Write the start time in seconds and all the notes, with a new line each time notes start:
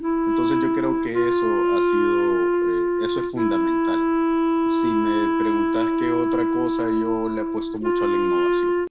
0.00 E4
1.11 F4
3.33 E4
7.81 F4